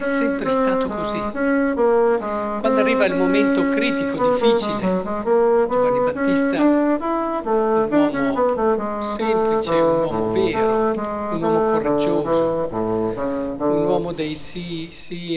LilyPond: \new Staff \with { instrumentName = "bassoon" } { \time 4/4 \tempo 4 = 137 cis'4 c'4 gis4 cis'4 | ais4 gis4 c'4 cis'4~ | cis'4. b8 ais8 gis8 fis8 gis8 | ais4 b4 cis'4 d'4 |
e'4 a4 d'8 cis'8 b8 a8 | gis4 a4 e4 a,4 | a4 gis4 a4 d4 | e4 a,4 cis4 d4 | }